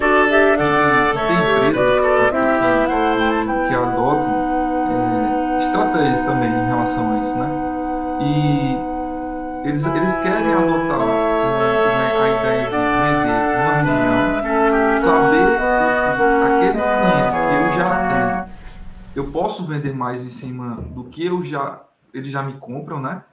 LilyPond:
<<
  \new Staff \with { instrumentName = "flute" } { \time 4/4 \tempo 4 = 104 d''8 e''8 fis''4 e''4 d''4 | e''4 fis''8 g''16 a''16 g''8 fis''4.~ | fis''1~ | fis''1~ |
fis''4 gis''2 e''4~ | e''2 fis''2 | e''2 fis''4 dis''4 | fis''4 dis''4 cis''2 | }
  \new Staff \with { instrumentName = "oboe" } { \time 4/4 a'4 d''4 cis''4 b'8 a'8 | g'4 c''4 b'2~ | b'1~ | b'1~ |
b'2. cis''4~ | cis''2 d''4 a'4 | b'4 a'8 g'8 fis'2~ | fis'4 b'4 gis'4 fis'4 | }
  \new Staff \with { instrumentName = "clarinet" } { \time 4/4 fis'8 g'8 a'4. g'8 fis'4 | e'2. dis'4~ | dis'1~ | dis'1~ |
dis'4 e'2. | a'2. d'4~ | d'4 cis'2 b4 | cis'4 b2 ais4 | }
  \new Staff \with { instrumentName = "bassoon" } { \time 4/4 d'2 a4 b4 | c'8 b8 a4 b2~ | b1~ | b1~ |
b4 e'4 e4 a4~ | a2 d'2 | gis4 a4 ais4 b4 | ais4 gis8 fis8 e4 fis4 | }
>>